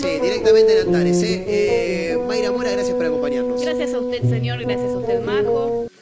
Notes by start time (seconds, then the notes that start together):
0.01 C#4
0.19 B3
0.43 A3
0.85 F3
1.27 F#3
1.46 G#3
1.67 A#3
1.86 F#3
2.09 B3
4.21 B2
4.63 B3
5.02 A#3
5.25 G#3
5.45 A#3